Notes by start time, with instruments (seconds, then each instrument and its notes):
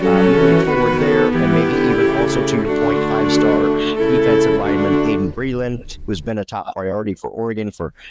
0.00 cello F#3, viola C#4, violin F#4 A4
0.35 cello E3
0.66 cello D#3, viola B3, violin B4
0.99 violin A4
1.32 cello E3, violin E4 G4
1.69 cello D3
1.99 cello C#3, viola A3
2.65 cello D3, violin D4 F#4
3.95 cello C#3, violin E4 A4
4.62 cello D3, violin D4 F#4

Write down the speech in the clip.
Uh, moving forward there, and maybe even also to your point, five star defensive lineman Aydin Breland, who's been a top priority for Oregon for,